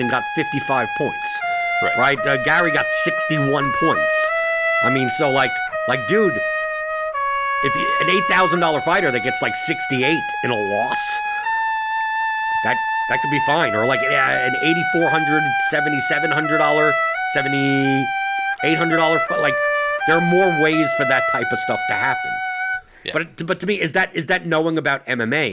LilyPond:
\new Staff \with { instrumentName = "trumpet" } { \time 4/4 \tempo 4 = 84 gis''2 f''4 dis''4~ | dis''4 cis''8 dis''8 e''4 fis''4 | dis''2 cis''2 | fis''2 gis''2 |
a''2. e''4 | fis''4 g''4 fis''4 e''4 | fis''4 g''4 fis''8 e''8 d''4 | g''4 e''4 fis''2 | }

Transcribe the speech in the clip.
and got 55 points. Right. Right. Uh, Garry got 61 points. I mean, so like like dude, if you, an eight thousand dollar fighter that gets like 68 in a loss, that that could be fine. Or like an, uh, an $8,400, $7,700, $7,800. Like there are more ways for that type of stuff to happen. Yeah. But but to me, is that is that knowing about MMA?